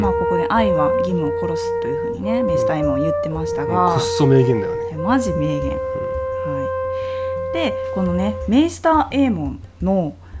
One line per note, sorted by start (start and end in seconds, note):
0.00 0.53 A#4
0.55 1.09 C5
1.09 2.19 A#4
2.22 2.76 C5
2.76 3.30 D5
3.30 4.95 A#4
4.95 8.52 C5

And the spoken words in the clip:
まあ、ここで愛は義務を殺すというふうにねメスタイモン言ってましたもうが、くっそ名言だよね、マジ名言、はい、でこのねメイスター・エーモンの